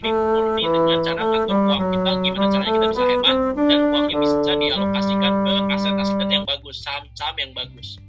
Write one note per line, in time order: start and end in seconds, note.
0.02 0.61 A3
0.61 1.17 E3
1.17 1.47 A3
1.47 1.77 G3
1.77 2.36 F#3
2.36 2.64 G3
2.64 2.93 A3
2.94 3.24 B3
3.25 3.54 C4
3.55 4.11 D4
4.11 4.70 D3
4.75 6.45 G3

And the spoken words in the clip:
Ini murni dengan cara ngatur uang kita gimana caranya kita bisa hemat dan uangnya bisa dialokasikan ke aset-aset yang bagus saham-saham yang bagus.